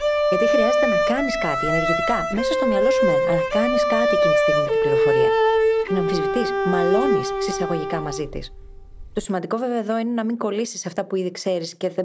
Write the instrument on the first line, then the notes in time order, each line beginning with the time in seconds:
violin
0.00 D5
1.17 E5
2.37 C5
3.50 D5
4.68 A4
5.87 G4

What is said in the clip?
Γιατί χρειάζεται να κάνεις κάτι ενεργητικά, μέσα στο μυαλό σου μεν, αλλά κάνεις κάτι εκείνη τη στιγμή με την πληροφορία. Την αμφισβητείς, μαλώνεις συσσαγωγικά μαζί της. Το σημαντικό βέβαια εδώ είναι να μην κολλήσεις σε αυτά που ήδη ξέρεις και δεν